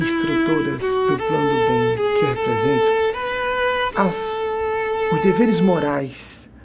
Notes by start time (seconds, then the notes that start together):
0.00 E4
0.81 F#4
1.18 A4
1.96 G#4
2.35 A4
3.13 B4
3.93 A4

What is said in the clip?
instrutoras do plano do bem que eu represento, as, os deveres morais